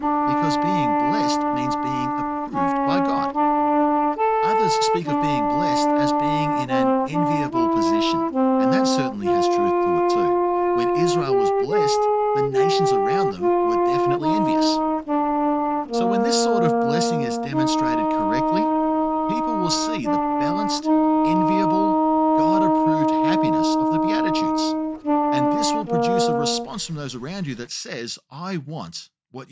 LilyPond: \new Staff \with { instrumentName = "saxophone" } { \time 4/4 \tempo 4 = 72 d'2. cis'4 | d'4 a'4 d'2 | c'8 d'8 e'4 c'4 f'4~ | f'4. g'8 gis'4 g'4 |
f'4 dis'4 d'4 ais4~ | ais4 dis'2. | d'4 dis'2.~ | dis'2 d'4 ais4 | }